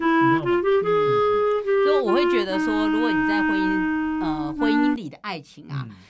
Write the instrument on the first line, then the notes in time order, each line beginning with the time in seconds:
clarinet
0.00 E4
0.42 F4
0.62 G4
0.82 G#4
1.63 G4
2.04 F4
2.49 D#4
4.55 D4